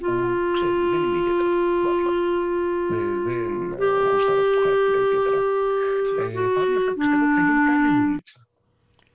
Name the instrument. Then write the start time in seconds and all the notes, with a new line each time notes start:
clarinet
0.00 F4
3.78 G4
6.33 F#4
6.96 D4